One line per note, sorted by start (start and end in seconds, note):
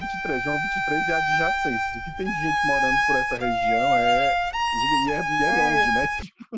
0.00 2.25 G5
2.25 3.38 G#5
3.40 4.52 F5
4.52 5.07 A#5
5.07 6.21 G#5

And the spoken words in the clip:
23, João 23 e adjacências. O que tem de gente morando por essa região é e é, e é, é longe, né? Tipo...